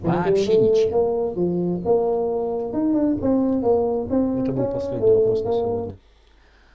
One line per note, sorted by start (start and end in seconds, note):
0.03 0.24 F3
0.24 0.45 G3
0.45 0.91 A3
0.91 1.35 A#3
1.35 1.81 F3
1.85 2.73 A#3
2.73 2.93 D#4
2.93 3.16 D4
3.21 3.62 C4
3.62 4.08 A#3
4.10 4.55 C4
4.56 5.00 C#4
5.00 5.44 A3
5.44 5.90 A#3